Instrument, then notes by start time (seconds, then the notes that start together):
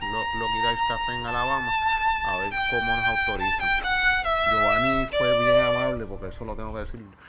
violin
0.00 A#5
1.27 A5
2.51 G5
3.39 A5
3.59 G5
3.83 F#5
4.23 E5
5.12 D5